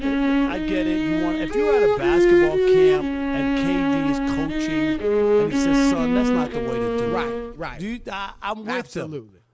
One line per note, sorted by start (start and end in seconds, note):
0.00 0.50 C#4
0.52 1.50 D#4
1.50 2.00 G#4
2.01 2.50 F4
2.50 3.00 F#4
3.00 4.49 C#4
4.49 4.99 D#4
5.00 5.50 G#3
5.50 5.96 C#4
5.96 6.46 B3
6.52 7.52 A#3